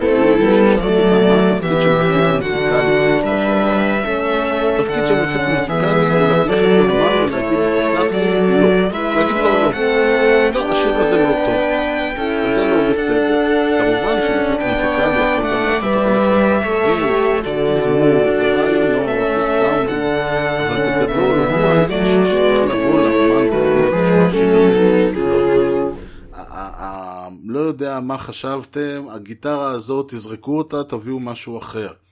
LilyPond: <<
  \new Staff \with { instrumentName = "violin" } { \time 4/4 \tempo 4 = 74 a'4 d''4 e''4 fis''4 | e''2 fis''4 e''4 | d''4 cis''4 d''4 e''4 | fis''4 g''2. |
fis''2 g''4 fis''8 e''8~ | e''4. d''2 e''8~ | e''8 fis''4. e''4 d''4 | cis''4 b'4 a'4 gis'4 | }
  \new Staff \with { instrumentName = "viola" } { \time 4/4 e'4 a'4 g'4 fis'4 | b'4 a'2 gis'4 | a'8 b'8 a'2 b'4 | a'4 g'8 a'8 b'4 a'4~ |
a'2 b'16 cis''16 d''4.~ | d''8 cis''4 a'2~ a'8~ | a'2~ a'8 gis'8 fis'4 | e'4 fis'8 gis'8 cis'8 dis'8 f'4 | }
  \new Staff \with { instrumentName = "horn" } { \time 4/4 c'8 b8 a4 b8 cis'8 d'4~ | d'4 cis'4 d'8 cis'8 b4 | fis'4 e'4 fis'4 e'8 d'8 | c'4 d'2 e'4 |
d'2.~ d'8 b'8~ | b'8 a'8 g'8 fis'2 cis'8~ | cis'8 d'4 cis'8 b4 a8 b8 | cis'8 a4 gis8 a8 b8 cis'4 | }
  \new Staff \with { instrumentName = "cello" } { \time 4/4 a8 g8 fis4 e4 d4 | g4 a4 d4 e4 | fis8 gis8 a4 fis4 gis4 | a4 b2 cis'4 |
d'4. cis'8 b4 a8 g8~ | g8 a4 d4 d'4 a8~ | a8 d4. cis16 d16 e8 fis8 gis8 | a4 dis8 f8 fis4 cis4 | }
>>